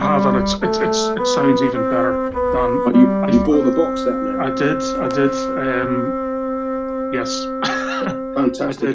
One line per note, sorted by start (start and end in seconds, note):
0.00 0.58 G3
0.60 1.16 A3
1.16 1.73 B3
1.73 2.31 C4
2.33 2.91 B3
2.91 3.50 G3
3.50 8.71 C4